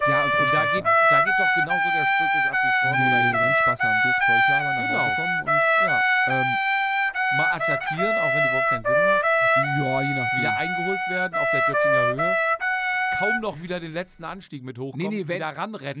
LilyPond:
\new Staff \with { instrumentName = "trumpet" } { \time 4/4 \tempo 4 = 143 d''2 e''4 fis''4 | g''2 fis''4 g''4 | e''4 fis''4 g''4 fis''4~ | fis''4 e''4 fis''4 g''4~ |
g''4 fis''4 e''8 fis''16 g''16 e''4~ | e''4 d''4 e''4 fis''4~ | fis''2. e''4 | d''4 e''4 fis''2 | }